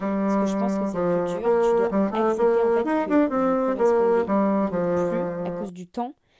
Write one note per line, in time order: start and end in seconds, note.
0.00 0.93 G3
0.93 1.40 F3
1.43 1.90 A#3
1.90 2.10 G3
2.10 2.34 A3
2.37 2.84 A#3
2.84 3.08 D#4
3.08 3.29 D4
3.29 3.76 C4
3.77 4.25 A#3
4.26 4.70 G3
4.70 5.65 F3